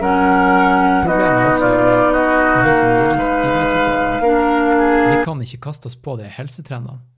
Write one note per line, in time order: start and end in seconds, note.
0.00 1.05 F#3
0.00 1.05 C#4
0.00 1.05 A#4
0.00 1.06 F#5
1.05 2.62 B3
1.05 4.22 D#4
1.05 1.59 F#4
1.05 1.59 D#5
1.59 2.11 F4
1.59 2.12 D5
2.11 3.17 F#4
2.11 2.62 D#5
2.62 3.15 A#3
2.62 5.25 F5
3.16 4.20 G#3
3.16 4.22 B4
4.20 5.25 A#3
4.20 5.25 D4
4.20 4.75 A#4
4.77 5.25 G#4